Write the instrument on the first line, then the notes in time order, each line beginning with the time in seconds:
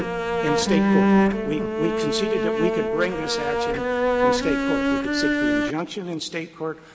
cello
0.00 A#3
0.66 G3
1.31 A3
3.09 A#3
3.76 B3
4.40 C#4
5.04 D4